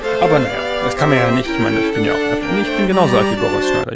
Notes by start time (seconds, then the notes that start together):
0.00 A3 A4 C5 F5
0.47 B3 G4 D5
0.95 C4 C5 E5
1.43 C#4 E4 A#4 G5
1.69 A4
1.92 D4 F#5
2.41 A#3 A#4 G5
2.64 A3 C5
2.89 G3 G4 D5 A#5
3.35 D4 F#4 A5
3.61 C5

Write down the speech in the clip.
Aber naja, das kann man ja nicht. Ich meine, ich bin ja auch einfach, nee, ich bin genauso alt wie Boris Schneider,